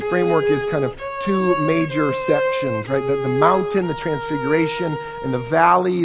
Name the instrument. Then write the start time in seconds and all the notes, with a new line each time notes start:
violin
0.00 G#4
0.98 C#5
1.89 C5
2.86 G#4
3.81 A#4